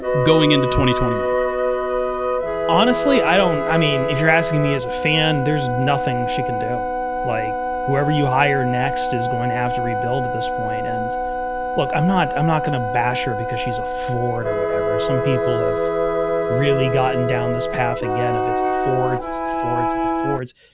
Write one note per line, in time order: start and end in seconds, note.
0.00 2.43 B3
0.00 2.40 F#4
0.00 20.39 B4
0.00 2.39 D#5
2.39 4.81 E3
2.39 4.80 G#4
2.39 4.79 E5
4.80 14.39 B3
4.80 14.40 D#4
4.80 14.41 F#5
14.39 17.99 E3
14.39 18.00 G#4
14.39 18.01 E5
17.99 19.19 D#4
17.99 19.20 F#4
17.99 19.18 F#5
19.18 20.39 E4
19.18 20.39 G#5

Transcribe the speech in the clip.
going into 2021? Honestly, I don't. I mean, if you're asking me as a fan, there's nothing she can do. Like, whoever you hire next is going to have to rebuild at this point. And look, I'm not I'm not going to bash her because she's a Ford or whatever. Some people have really gotten down this path again of it's the Fords, it's the Fords, it's the Fords.